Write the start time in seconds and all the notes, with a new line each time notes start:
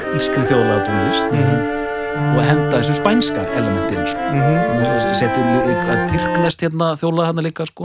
0.00 C4 D#4 G4 D#5
0.44 B3 D4 G5
0.87 C#4 E4 A4
1.29 D4 F5
2.15 D3
3.04 D4
3.26 E5
3.46 C#4 E4
3.93 D4 F5
4.14 C4 E4
4.34 A#3 F4 D5
4.59 A3
4.78 A#3 G5
5.00 G3
5.21 C4 E4 C5
5.64 F3 F4 A5
5.84 A#4 G5
6.07 D#4 C5 A5